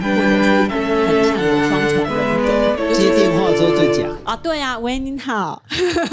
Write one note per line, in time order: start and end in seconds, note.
0.00 0.70 G3
0.00 0.69 D4
0.00 0.69 B4
0.00 0.68 G5
0.68 1.37 A3
0.68 1.38 C#4
0.68 2.07 A4
0.68 1.36 E5
1.36 2.06 D3
1.36 2.08 D4
1.36 2.04 F#5
2.04 2.73 G#3
2.04 2.77 B3
2.04 2.77 B4
2.04 2.38 E5
2.43 2.76 D5
2.73 3.42 A3
2.73 3.46 E4
2.73 3.44 C#5
2.79 4.17 A4
3.44 4.15 D3
3.44 4.15 F4
3.44 4.13 D5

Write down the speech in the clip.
或者是很像有双重人格，接电话之后最假啊！对啊，喂，您好，